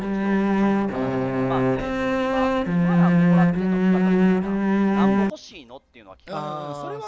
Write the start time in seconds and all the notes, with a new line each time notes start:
0.00 G3
0.91 C3
1.79 C4
2.65 F3
3.55 F#3
4.42 G3